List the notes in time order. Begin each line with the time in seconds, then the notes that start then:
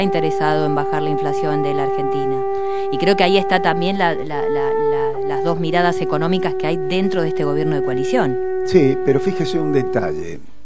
0.00 G4
4.29 A4
5.14 G4
5.56 F#4